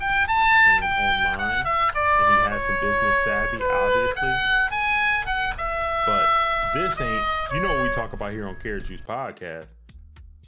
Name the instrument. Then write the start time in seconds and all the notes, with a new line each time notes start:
oboe
0.00 G5
0.27 A5
0.81 G5
1.38 F#5
1.64 E5
1.94 D5
2.50 C#5
3.59 B4
4.15 F#5
4.71 G#5
5.26 F#5
5.57 E5
6.96 D#5
7.49 C#5